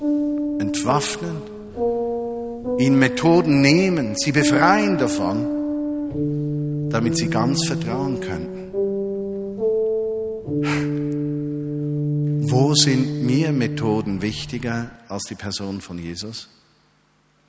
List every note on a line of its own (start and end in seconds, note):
0.00 0.87 D4
0.87 1.74 G#3
1.76 2.63 A#3
2.64 3.48 B3
3.48 4.35 C#4
4.37 6.11 D4
6.11 6.98 D3
7.00 7.86 E3
7.86 8.72 F#3
8.72 9.57 G3
9.57 10.44 A3
10.47 13.94 D3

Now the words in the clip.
entwaffnen, ihnen Methoden nehmen, sie befreien davon, damit sie ganz vertrauen könnten. Wo sind mir Methoden wichtiger als die Person von Jesus?